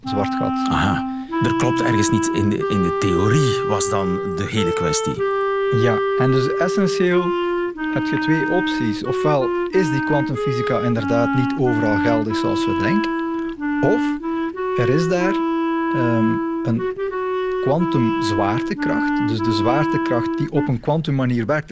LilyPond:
\new Staff \with { instrumentName = "clarinet" } { \time 4/4 \tempo 4 = 93 c'2 e'2 | g'2. a'4 | g'2. f'4 | dis'2 fis'8 f'8 dis'4 |
gis'4 cis'4 d'4 e'4~ | e'4 d'4 e'8 fis'4 e'8~ | e'2 fis'16 g'16 fis'4 e'8~ | e'4 d'4 e'4.~ e'16 d'16 | }